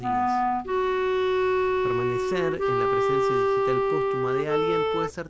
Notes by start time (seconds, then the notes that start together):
0.00 B3
0.65 F#4
2.57 G4
4.46 A4